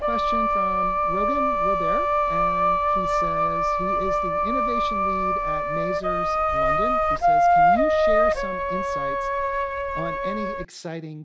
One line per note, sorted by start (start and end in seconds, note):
0.00 6.02 D5
6.02 7.17 D#5
7.21 7.76 F5
7.76 8.34 D#5
8.34 10.65 C#5